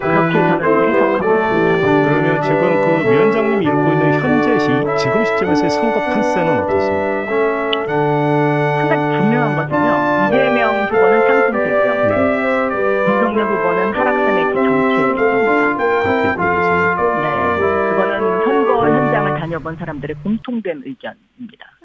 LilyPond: <<
  \new Staff \with { instrumentName = "trumpet" } { \time 4/4 \tempo 4 = 99 b'4 c''4 d''2 | e''2 d''2 | e''4 fis''2 e''4~ | e''4 fis''2. |
a''4 g''4 f''4 d''4 | e''4 d''4 c''4 d''4 | e''4 f''4 g''4 f''4 | d''2 cis''4 d''4 | }
  \new Staff \with { instrumentName = "horn" } { \time 4/4 g'8 fis'8 e'4 a'8 g'4 fis'8 | b'4 a'8 g'8 fis'4 a'4~ | a'2 b'2 | a'1 |
d''2 c''4 d''4~ | d''8 c''8 b'4 a'4 g'4~ | g'4 a'4 ais'4 a'4 | ais'2 a'2 | }
  \new Staff \with { instrumentName = "trombone" } { \time 4/4 e'8 d'8 c'8 b8 a4 d'4~ | d'4 cis'4 d'4 fis'4 | e'4 d'2. | cis'4 d'2. |
f'4 g'4 a'4 g'4~ | g'4. f'8 e'4 d'4 | c'4. f'4 e'8 f'4~ | f'4 e'4. fis'16 g'16 fis'4 | }
  \new Staff \with { instrumentName = "tuba" } { \time 4/4 e4 a8 g8 fis8 e8 d4 | g4 a4 d4 d'4 | cis'4 d'4 b4 g4 | a4 d2. |
d'4 ais4 a4 b4 | c'4 g4 a4 b4 | c'4 a8 d'8 ais8 c'8 f4 | ais4 g4 a4 d4 | }
>>